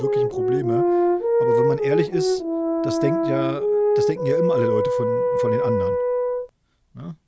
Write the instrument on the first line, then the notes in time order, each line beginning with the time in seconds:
horn
0.00 G#4
0.32 F#4
0.61 F4
1.20 A#4
1.76 G#4
2.10 F#4
2.39 E4
3.56 G#4
4.16 B4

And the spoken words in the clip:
wirklichen Probleme. Aber wenn man ehrlich ist, das denkt ja, das denken ja immer alle Leute von, von den anderen. Ja?